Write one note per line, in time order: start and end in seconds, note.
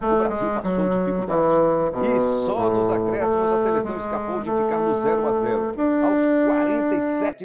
0.01 0.28 A3
0.28 0.60 G#3
0.63 1.27 F#3
1.27 1.91 E3
1.91 2.55 B2
2.55 3.19 A2
3.19 3.83 A3
3.83 4.45 G#3
4.45 5.73 A3
5.76 7.33 D4